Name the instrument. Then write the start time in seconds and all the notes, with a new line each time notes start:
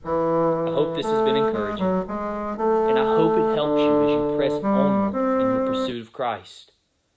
bassoon
0.04 E3
1.02 A3
1.52 G#3
1.78 F#3
2.08 G#3
2.57 A3
3.58 D3
4.61 G3
5.12 C4